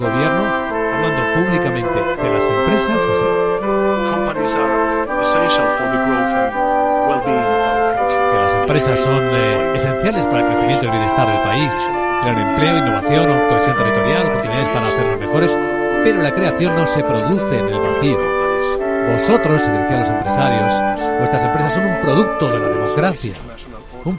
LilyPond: <<
  \new Staff \with { instrumentName = "flute" } { \time 4/4 \tempo 4 = 83 c''2. e''4 | d''2 c''4 d''4 | e''8 f''8 g''4 f''2 | e''2 f''4 g''4 |
a''4. g''8 f''4 e''4~ | e''4 d''2.~ | d''2 e''4 fis''4 | g''4 fis''4 e''8 d''4. | }
  \new Staff \with { instrumentName = "oboe" } { \time 4/4 g'4 a'4. b'8 c''4~ | c''4 b'4 a'4 g'4~ | g'2 c''4 d''4 | c''2 ais'4 c''4~ |
c''8 d''8 e''4 d''2 | cis''4 a'2 g'8 a'8 | b'8 c''8 d''4 a'2 | b'4 a'2. | }
  \new Staff \with { instrumentName = "horn" } { \time 4/4 e'2 f'4 g'4 | a'4 g'8 f'8 e'4 d'4 | c'4 d'4 a'4 g'4~ | g'2 f'4 e'4 |
f'4 e'4 a'4 ais'4 | a'8 g'8 f'4. e'8 d'4 | g'2. fis'8 e'8 | d'2 cis'4 fis'4 | }
  \new Staff \with { instrumentName = "bassoon" } { \time 4/4 c'4 a4 f8 e8 d8 c8 | f4 g4 a4 b4 | c'4 b4 a4 b4 | c'2 d'4 e'4 |
f'4 cis'4 d'4 g4 | a4 d4 d'8 c'8 b8 a8 | g8 a8 b4 cis'4 d'4 | g4 a2 d4 | }
>>